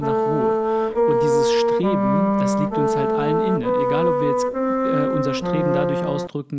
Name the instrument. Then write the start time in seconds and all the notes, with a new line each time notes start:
bassoon
0.00 A3
0.94 A#3
1.81 G3
2.69 A3
3.62 B3
4.52 C4
5.41 F3